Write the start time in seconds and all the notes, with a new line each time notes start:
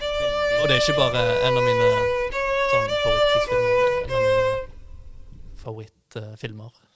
0.00 D5
1.13 B4
2.32 C#5
2.88 D5
3.46 B4
4.08 C5